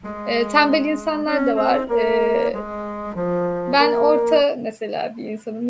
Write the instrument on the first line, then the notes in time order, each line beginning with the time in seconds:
bassoon
0.03 G#3
1.25 C#4
1.55 C4
1.88 A#3
2.53 G#3
3.14 F3
3.77 A#3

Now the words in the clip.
e, tembel insanlar da var. E, ben orta mesela bir insanım.